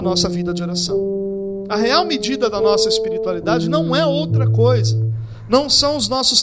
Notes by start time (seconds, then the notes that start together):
0.00 F3
0.88 G3
1.69 G#3
2.56 A3
3.43 E3
4.29 A2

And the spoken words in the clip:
nossa vida de oração. A real medida da nossa espiritualidade não é outra coisa não são os nossos